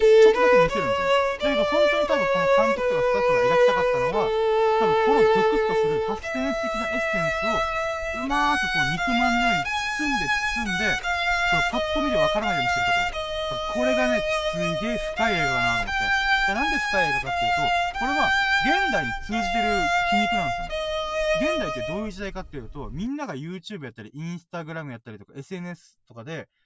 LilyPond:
\new Staff \with { instrumentName = "violin" } { \time 4/4 \tempo 4 = 87 a'8 b'8 cis''4 d''4 cis''4 | b'2 a'2~ | a'4 e''2. | fis''4 f''4 gis''4. fis''8 |
f''4 dis''4 f''4 dis''4~ | dis''2 f''4 g''4 | gis''4 f''4 g''2 | f''2 dis''2 | }